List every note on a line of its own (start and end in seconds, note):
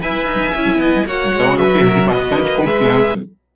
0.00 0.25 E4
0.00 0.53 B4
0.00 0.80 E5
0.00 1.06 G#5
0.25 0.52 D#4
0.54 0.77 C#4
0.54 1.07 E4
0.77 1.04 B3
0.77 1.06 D#5
1.05 1.32 A#3
1.05 2.63 F#4
1.05 1.57 C#5
1.05 1.57 F#5
1.33 1.59 G#3
1.57 2.11 F#3
1.57 1.83 B4
1.57 2.10 E5
1.84 2.10 A#4
2.11 2.36 B3
2.11 3.15 B4
2.11 2.63 D#5
2.36 2.63 A#3
2.63 3.15 G#3
2.63 3.15 G#4
2.63 3.15 E5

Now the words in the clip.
desse tipo de coisa. Né? Então, eu perdi bastante confiança